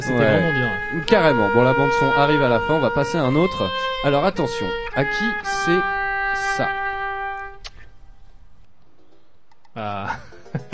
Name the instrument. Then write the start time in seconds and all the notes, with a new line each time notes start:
oboe
0.00 G#4
1.07 A#4
3.22 C5
4.35 A#4
4.91 G#4
5.43 G4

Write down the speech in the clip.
C'était Ouais. vraiment bien. Carrément. Bon, la bande son arrive à la fin. On va passer à un autre. Alors attention. À qui c'est ça? Ah.